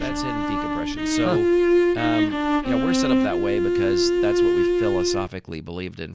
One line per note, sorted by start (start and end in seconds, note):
0.00 0.97 D4
0.97 1.29 D#4
1.30 1.96 F4
1.97 2.30 D#4
2.31 2.63 D4
2.63 3.29 C4
3.29 5.27 F4